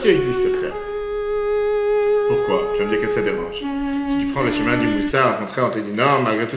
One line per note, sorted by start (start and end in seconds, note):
0.00 0.70 F#4
0.70 3.61 G#4
3.61 4.34 C#4
4.39 5.12 D4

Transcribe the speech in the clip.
qui existe sur Terre. Pourquoi? Tu vas me dire que ça dérange. Si tu prends le chemin du Moussa, au contraire, on te dit non, malgré tout